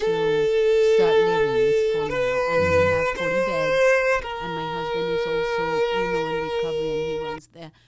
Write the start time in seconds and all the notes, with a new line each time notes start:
0.00 A4
2.09 B4
3.16 C5
4.22 A#4